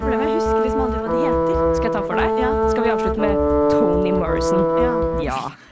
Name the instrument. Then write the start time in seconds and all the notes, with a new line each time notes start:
bassoon
0.00 A3
1.05 E3
2.09 A3
3.17 D3
4.23 E3